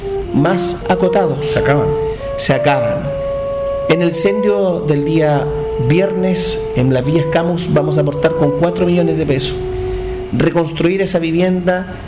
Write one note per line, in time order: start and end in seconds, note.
0.00 0.23 G4
0.23 0.78 F4
0.81 1.35 A#4
1.35 2.18 A4
2.18 2.45 C#5
2.48 3.02 D5
3.02 4.11 C#5
4.11 4.66 B4
4.68 7.00 A4
7.00 7.55 B4
7.56 8.09 F#4
8.09 8.64 B4
8.64 8.92 A4
8.92 9.20 G4
9.24 10.34 F#4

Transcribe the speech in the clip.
más acotados. Se acaban. Se acaban. En el incendio del día viernes en las Villas Camus vamos a aportar con 4 millones de pesos. Reconstruir esa vivienda